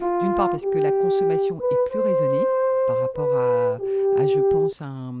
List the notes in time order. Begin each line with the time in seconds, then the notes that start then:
0.00 F4
0.61 G4
1.59 B4
1.89 C5
3.14 B4
3.79 G4